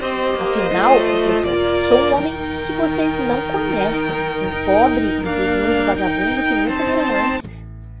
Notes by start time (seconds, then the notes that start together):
0.00 C4 G4 C5 D#5
0.34 A#3
0.71 A3 F4
1.44 A#3 A#4 D5
2.15 D#3 D#4 G5
4.52 D#4
5.24 A#3 D4 F5
5.95 D#4 G5
6.66 C4 C5 A5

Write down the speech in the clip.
Afinal, completou, sou um homem que vocês não conhecem, um pobre e desnudo vagabundo que nunca viram antes.